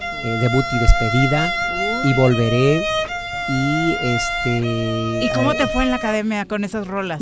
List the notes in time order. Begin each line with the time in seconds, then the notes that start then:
0.00 F5
2.30 D#5
3.07 F5
4.62 D#5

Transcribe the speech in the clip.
eh, debut y despedida, y volveré y este ¿Y cómo te fue en la academia con esas rolas?